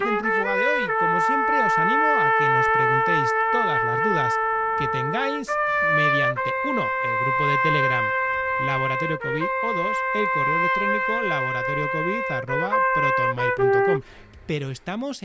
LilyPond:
\new Staff \with { instrumentName = "trumpet" } { \time 4/4 \tempo 4 = 137 gis'8 a'8 b'4 a'2~ | a'1~ | a'1~ | a'8 d''2 c''4.~ |
c''1~ | c''4 ais'8 c''2~ c''8~ | c''1~ | c''8 b'8 c''4. b'8 g'4 | }